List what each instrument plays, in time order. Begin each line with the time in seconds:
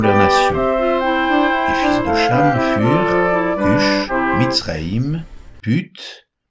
0.00 bassoon B3, clarinet G4, oboe D5, flute G5
0.52 bassoon C4, oboe C5, flute E5
0.78 clarinet F4
0.99 clarinet E4, flute G5
1.29 bassoon D4
1.51 bassoon E4
1.81 bassoon D4
2.04 bassoon A3, flute F5
2.30 bassoon B3, clarinet D4, oboe G4
2.51 bassoon C4, clarinet E4, flute E5
2.78 clarinet F4, oboe A4, flute D5
3.06 bassoon F3
3.31 clarinet E4
3.55 bassoon G3, clarinet D4, oboe B4
4.07 bassoon C3, clarinet E4, oboe G4, flute C5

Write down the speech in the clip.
leur nation. Les fils de Cham furent Cush, Mitzraïm, Put